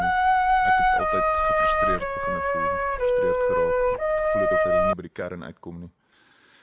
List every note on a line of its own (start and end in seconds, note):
0.00 0.98 F#5
0.99 1.97 D#5
1.99 2.98 C#5
2.98 3.97 B4
3.97 4.93 D#5